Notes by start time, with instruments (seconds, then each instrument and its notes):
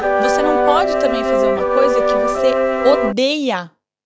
0.00 cello B3, trombone G4, horn D5, flute G5
0.41 flute F#5
0.77 cello C4, flute E5
1.20 horn C5
1.57 cello B3, horn B4, flute D5
1.96 horn D5
2.34 cello C4, horn C5, flute E5
2.77 horn B4